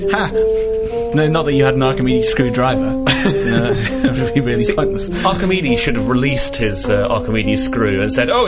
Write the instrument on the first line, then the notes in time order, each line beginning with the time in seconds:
tuba
0.00 G3
0.31 A3
0.90 A#3
1.50 A3
1.79 G3
2.08 A3
2.37 B3
2.70 C4
3.28 G3
3.88 C4
4.18 A#3
4.47 G#3
4.78 G3
5.07 F3
5.65 A#3
5.95 C4
6.26 C#4
6.83 B3
7.42 C4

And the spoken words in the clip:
Ha! No, not that you had an Archimedes screwdriver. that would be really pointless. Archimedes should have released his uh, Archimedes screw and said, "Oh,